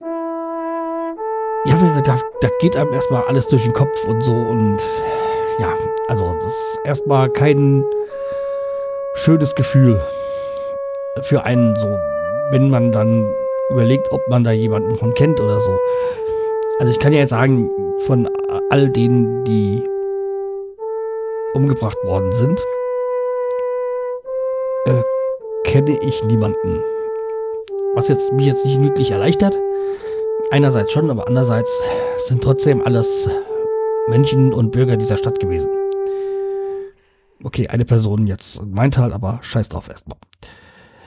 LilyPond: \new Staff \with { instrumentName = "horn" } { \time 4/4 \tempo 4 = 52 e'4 a'4 b'4 a'4~ | a'2 gis'4 cis''4~ | cis''2 d''4 c''4~ | c''8 a'8 b'4 a'4 g'4~ |
g'2 a'4 b'4~ | b'4 c''4 a'2 | g'2 a'4 b'4 | g'4 a'4 g'2 | }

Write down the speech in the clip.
Ja, wie gesagt, da, da geht einem erstmal alles durch den Kopf und so und ja, also das ist erstmal kein schönes Gefühl für einen so, wenn man dann überlegt, ob man da jemanden von kennt oder so. Also ich kann ja jetzt sagen, von all denen, die umgebracht worden sind, äh, kenne ich niemanden. Was jetzt mich jetzt nicht wirklich erleichtert. Einerseits schon, aber andererseits sind trotzdem alles Menschen und Bürger dieser Stadt gewesen. Okay, eine Person jetzt meint halt, aber scheiß drauf erstmal.